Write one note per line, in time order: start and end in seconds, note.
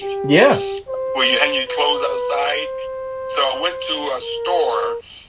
0.00 0.83 G4
0.86 1.66 C5
1.66 2.48 B4
2.48 4.15 C5
4.17 5.01 A#4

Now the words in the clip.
yeah. where you hang your clothes outside. So I went to a store.